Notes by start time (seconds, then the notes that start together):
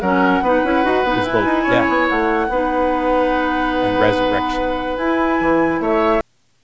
0.00 F#3 C#4 A#4 F#5
0.41 B3 D#4 B4
0.63 C#4 E4
0.84 D#4 F#4
1.04 B3 D#4
1.22 E4 G#5
1.45 D#4
1.63 C#4 C#5
1.88 B3
2.08 A3 F#5
2.48 B3 D#4 B4
4.97 E4 G#5
5.40 E3
5.79 A3 C#5 E5